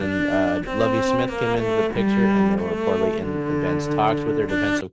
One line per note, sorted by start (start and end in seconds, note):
0.00 0.63 D4
0.66 1.29 C4
1.29 1.58 A#3
1.58 1.90 A3
1.96 2.58 G3
2.58 3.21 A3
3.21 4.49 D3
4.49 4.81 D4